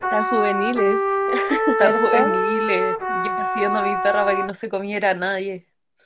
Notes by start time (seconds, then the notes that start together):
0.01 F#4
0.75 G4
1.49 A4
3.00 F#4